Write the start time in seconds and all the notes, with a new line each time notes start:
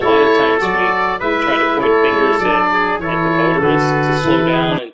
0.00 A3 E4 A4 C#5
0.58 F#3 F#4 D5
1.19 G#3 E4 B4 E5
1.80 A3 A4 C#5
2.10 G#3
2.38 F#3 D4 D5
2.72 G#4
2.98 E3 E4 A4 C#5
3.60 D3 F#4 B4
4.20 E3 E4
4.51 G#4
4.66 D4